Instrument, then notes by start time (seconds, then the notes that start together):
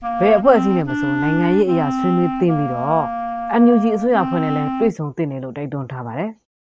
clarinet
0.02 A#3
0.42 C4
0.84 D4
1.65 C4
2.46 A#3
4.11 C4